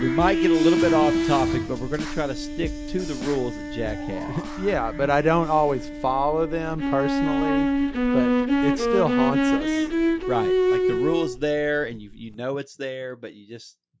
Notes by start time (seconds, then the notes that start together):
0.00 E4
1.68 D4
6.78 C#4
7.94 B3
8.48 C#4
8.78 A#3
9.06 B3
9.32 C#4
9.60 D#4
9.91 E4
10.21 F#4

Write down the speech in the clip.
We might get a little bit off topic, but we're going to try to stick to the rules that Jack has. yeah, but I don't always follow them personally, but it still haunts us. Right. Like the rules there and you you know it's there, but you just,